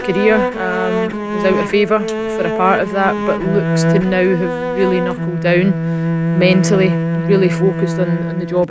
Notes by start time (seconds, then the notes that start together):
0.00 B3
0.52 A3
1.11 G#3
1.70 A3
2.82 G#3
3.43 E3
4.03 B3
5.16 E3